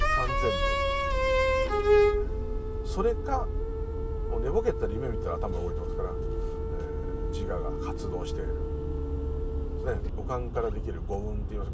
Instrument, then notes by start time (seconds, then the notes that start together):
viola
0.00 D#5
0.28 C#5
1.11 C5
1.68 G#4
2.23 A4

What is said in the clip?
完全無。それかもう寝ぼけたら夢見たら頭動いてますから、えー、自我が活動している。ですね。五感からできる五運って言います。